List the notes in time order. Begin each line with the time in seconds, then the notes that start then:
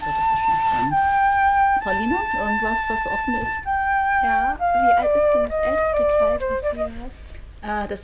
0.00 A5
0.90 G5
1.80 A5
3.64 G5
4.59 F5
5.01 D5
5.49 D#5
5.93 D5
6.39 C5
6.62 D5
6.76 D#5